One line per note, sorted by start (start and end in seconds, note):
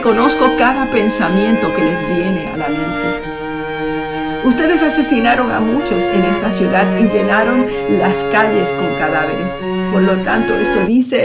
0.00 2.55 D#4
0.00 0.67 D#4
0.00 0.68 A#4
0.00 0.66 G5
0.66 2.58 G#3
0.66 2.57 C5
0.66 2.55 G#5
2.55 3.22 A#3
2.55 3.21 D4
2.55 5.12 A#4
2.55 3.19 F5
3.21 4.52 D#3
3.21 5.12 D#4
3.21 5.78 G5
4.53 5.14 D#4
5.13 6.09 A#3
5.13 5.45 C#4
5.13 7.03 C#5
5.47 5.79 D#4
5.79 6.43 F4
5.79 6.41 F5
6.09 6.41 G#3
6.41 7.07 F#3
6.41 7.06 A#4
6.41 7.69 D#5
7.03 7.67 G#3
7.03 9.59 G#4
7.03 7.67 C5
7.67 9.58 C#3
7.67 10.57 C#5
7.73 9.60 F5
9.59 10.23 F#3
9.59 10.23 F#4
9.59 10.24 A#5
10.25 10.88 C#4
10.25 10.88 F4
10.25 10.88 G#5
10.58 10.88 B4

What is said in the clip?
conozco cada pensamiento que les viene a la mente. Ustedes asesinaron a muchos en esta ciudad y llenaron las calles con cadáveres. Por lo tanto, esto dice